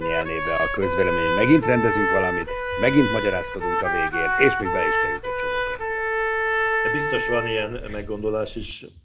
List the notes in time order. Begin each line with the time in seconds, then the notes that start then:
0.00 B4
0.24 C#5
0.81 B4
1.61 A4
2.46 B4
3.60 A4
3.83 G4
4.11 F#4
4.63 A4
5.23 B4
5.79 A4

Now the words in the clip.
nyelné be a közvélemény, hogy megint rendezünk valamit, megint magyarázkodunk a végén, és még bele is került egy csomó pénzbe. Biztos van ilyen meggondolás is